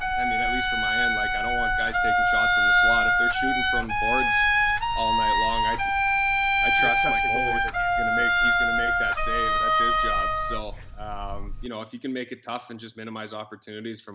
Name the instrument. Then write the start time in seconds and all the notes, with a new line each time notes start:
oboe
0.00 F#5
1.92 F5
3.34 F#5
3.88 G#5
4.80 A#5
5.78 G5
7.72 F5
9.16 D#5